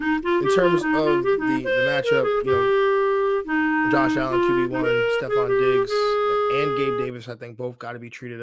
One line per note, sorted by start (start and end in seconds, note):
0.00 0.20 D#4
0.22 0.43 F4
0.43 0.61 G4
0.61 0.81 F4
0.81 1.01 D#4
1.03 1.23 F4
1.23 1.37 G4
1.37 1.58 D#4
1.64 2.03 C5
2.03 2.22 A#4
2.22 2.42 G#4
2.45 3.45 G4
3.45 4.26 D#4
4.28 4.69 F4
4.70 4.82 D#4
4.82 5.23 A#4
5.27 5.46 G#4
5.46 5.87 G4
5.87 7.08 G#4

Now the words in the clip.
in terms of the the matchup, you know, Josh Allen, QB1, Stefon Diggs, and Gabe Davis, I think both got to be treated